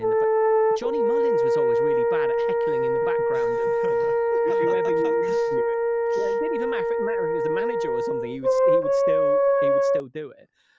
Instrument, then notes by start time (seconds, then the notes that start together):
horn
0.00 A4
0.81 A#4
8.43 C5
8.82 C#5